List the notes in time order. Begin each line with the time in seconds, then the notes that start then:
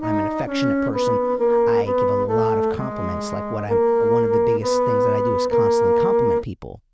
0.00 D#4
0.46 C#4
0.92 B3
1.38 A#3
1.84 B3
2.27 A3
2.77 G#3
3.68 A#3
4.61 B3
5.49 A#3